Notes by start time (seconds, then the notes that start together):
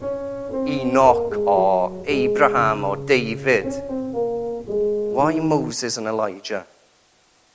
0.00 C#4
0.52 C4
1.05 A#3
1.30 G#3
1.54 F#3
2.09 G#3
2.56 C#3
3.63 C#4
3.88 C4
4.13 A#3
4.67 G#3
5.19 D#3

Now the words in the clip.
Enoch or Abraham or David? Why Moses and Elijah?